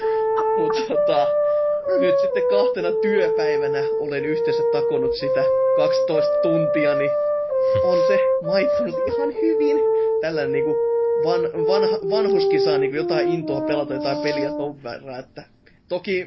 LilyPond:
\new Staff \with { instrumentName = "horn" } { \time 4/4 \tempo 4 = 130 a'2 d''2 | cis''4 b'4 a'2~ | a'4 ais'2~ ais'16 c''8.~ | c''4~ c''16 d''2~ d''8.~ |
d''16 c''2 d''4 c''8 ais'16~ | ais'16 a'2 ais'4.~ ais'16~ | ais'4 a'4 g'2 | f'4 dis'4 d'2 | }